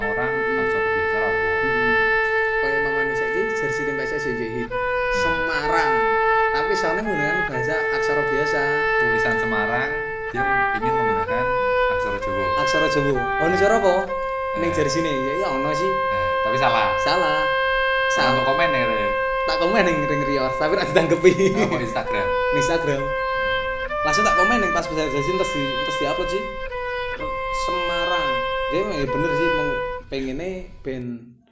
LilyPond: \new Staff \with { instrumentName = "oboe" } { \time 4/4 \tempo 4 = 64 a'1~ | a'4 b'4 a'4. gis'8 | a'2. g'8 a'8 | b'4 c''4 g'4 c''4~ |
c''1~ | c''2.~ c''8 b'8~ | b'8 c''4 d''4 c''4.~ | c''8 b'8 c''2 b'4 | }